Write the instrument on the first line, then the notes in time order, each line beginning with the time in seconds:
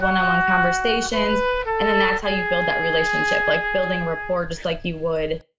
oboe
0.00 F#4
1.12 B4
1.65 A4
2.22 G#4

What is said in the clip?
one-on-one conversations, and then that's how you build that relationship. Like building rapport just like you would